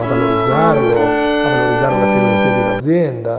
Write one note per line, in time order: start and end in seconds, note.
0.00 0.47 C#4
0.00 0.47 E4
0.00 1.90 A4
0.00 0.71 E5
0.48 0.95 A3
0.48 0.95 C#4
0.73 0.95 G5
0.95 2.80 D4
0.95 1.88 D4
0.95 1.88 F#5
1.88 2.80 G3
1.88 2.80 B4
1.88 2.80 G5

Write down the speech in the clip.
a valorizzarlo, a valorizzare una filosofia di un'azienda.